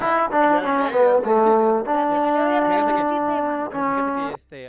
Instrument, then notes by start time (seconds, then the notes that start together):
trombone
0.00 E4
0.31 D4
0.62 C#4
0.91 B3
1.24 A3
1.85 D4
3.71 C#4